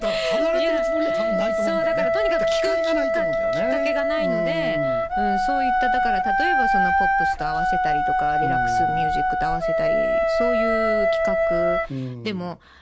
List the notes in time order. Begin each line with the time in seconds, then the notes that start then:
0.00 E5
5.09 F#5
6.22 G5
7.37 F#5
9.60 E5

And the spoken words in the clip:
離れてるつもりは多分ないと思うんだよねそう、だからとにかく機会がないと思うんだよねきっかけがないのでうん、うん、そういった、だから例えばそのポップスと合わせたりとか、リラックスミュージックと合わせたり、そういう企画でも